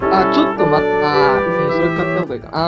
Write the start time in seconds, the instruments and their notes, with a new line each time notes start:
0.00 tuba G3, trombone C#4, horn E4, trumpet A4
0.55 tuba F#3, trombone D4, horn A4, trumpet D5
1.10 tuba G3, trombone G4, horn B4
1.45 tuba F3
1.68 tuba E3, trumpet E5
1.98 horn C#5